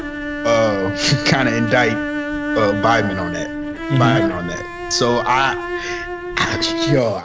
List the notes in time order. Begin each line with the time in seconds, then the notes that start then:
0.00 D4
3.76 E4
4.32 F4
6.43 E4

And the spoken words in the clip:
uh kind of indict uh Biden on that. Mm-hmm. Biden on that. So I, I yo,